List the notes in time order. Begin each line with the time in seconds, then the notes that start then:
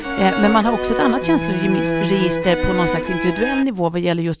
0.00 A#3 C#4 C#5 F#5
0.61 B3 F#4 B4 D#5
1.21 E3 E4 G#5
2.41 B3 D#4 F#5
3.04 E4 G#5
3.34 D#4